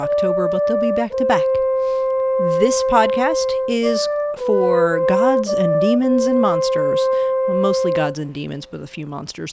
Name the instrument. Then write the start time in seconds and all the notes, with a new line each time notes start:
horn
0.00 D5
1.10 C5
3.82 D5
4.37 B4
4.90 C5
5.46 D5
6.01 C5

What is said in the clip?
October, but they'll be back to back. This podcast is for gods and demons and monsters. Well, mostly gods and demons, with a few monsters